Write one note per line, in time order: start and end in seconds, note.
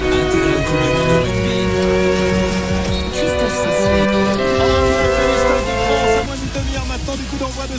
0.00 0.31 B2
0.00 0.30 D#4
0.00 0.60 F#4
0.00 1.23 D#5
0.30 0.63 C#3
0.30 0.61 E4
0.62 0.92 D#3
0.62 3.75 F#4
0.62 1.25 B4
0.92 1.23 E3
1.23 3.10 F#3
1.23 3.12 A#4
1.23 3.11 C#5
3.10 3.73 B3
3.10 4.37 B4
3.10 4.37 D5
3.75 4.37 G3
3.75 5.62 G4
4.37 5.00 C4
4.37 6.24 C5
4.37 5.62 E5
5.02 5.61 B3
5.61 6.24 A3
5.61 6.25 A4
5.61 6.26 F5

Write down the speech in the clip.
intégrale Coupe du Monde de rugby. Christophe Cessieux. En direct du Stade de France, à moins d'une demi-heure maintenant du coup d'envoi de